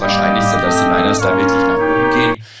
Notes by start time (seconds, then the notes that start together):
0.00 G3 A#3 G4 D#5
0.61 A3 C4
1.18 A#3 C#4 F4 C#5
1.76 D#4 G4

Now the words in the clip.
Wahrscheinlichste, dass die Niners da wirklich nach oben gehen